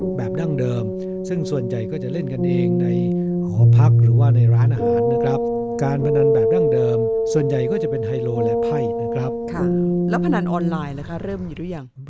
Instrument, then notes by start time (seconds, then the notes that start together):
tuba
0.00 F#3
2.37 F3
3.56 A#2
4.78 A#3
6.01 A3
8.34 A#3
9.57 F3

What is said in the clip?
แบบดั้งเดิมซึ่งส่วนใหญ่ก็จะเล่นกันเองในหอพักหรือว่าในร้านอาหารนะครับการพนันแบบดั้งเดิมส่วนใหญ่ก็จะเป็นไฮโลและไพ่นะครับ ค่ะแล้วพนันออนไลน์ล่ะคะ เริ่มมีหรือยัง